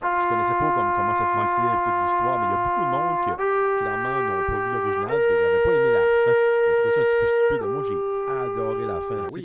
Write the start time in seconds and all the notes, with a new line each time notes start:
0.02 F4
3.38 G4
5.09 A#4
7.61 G4